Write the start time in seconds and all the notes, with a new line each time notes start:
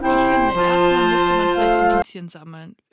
0.00 C3 E4 C5 G5
0.53 F3 F4 A5
1.54 A3 F5